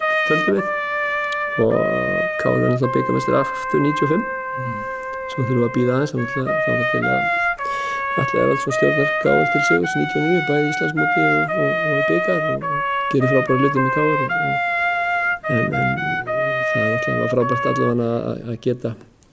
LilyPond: \new Staff \with { instrumentName = "trumpet" } { \time 4/4 \tempo 4 = 107 dis''4 d''2 dis''4~ | dis''4 c''2.~ | c''2. cis''8 dis''8~ | dis''8 f''4 cis''2 dis''8~ |
dis''8 f''4 fis''2 f''8~ | f''8 dis''2 cis''4 dis''8 | cis''8 c''4 f''2 dis''8 | f''8 fis''8 dis''2 cis''4 | }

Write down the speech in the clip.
töldu við. Og KR var náttúrulega byggamestir aftur 95 svo þurfum við að býða aðeins þá þá til að allir eða sem stjórnar Káur til Sigurs 99, bæði Íslandsmóti og, og, og í byggar og gerir frábæra hluti með Káur og, en, en það náttúrulega var frábært allavega að geta